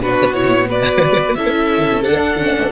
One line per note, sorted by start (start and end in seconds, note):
0.01 1.37 B3
0.01 0.34 D4
0.01 0.68 F#4
0.01 0.33 B4
0.33 0.68 E4
0.33 0.67 C#5
0.68 1.37 F#4
0.68 1.37 B4
0.68 1.34 D5
1.34 2.04 C#4
1.34 2.04 E4
1.34 2.71 A4
1.34 2.02 E5
2.04 2.37 D4
2.04 2.71 D4
2.04 2.71 F#5
2.37 2.71 C#4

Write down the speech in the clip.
merasa terhina. yang sebenarnya aku nggak tahu.